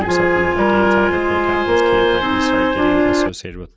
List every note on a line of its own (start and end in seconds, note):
0.00 2.20 F4
0.00 0.55 G#4
0.00 3.29 G#5
0.07 0.55 F3
0.55 1.10 G3
0.55 1.11 A#4
1.10 1.65 G#3
1.10 3.29 C5
1.66 2.20 A#3
2.20 2.74 C4
2.20 2.75 D#4
2.75 3.29 D4
2.75 3.29 F4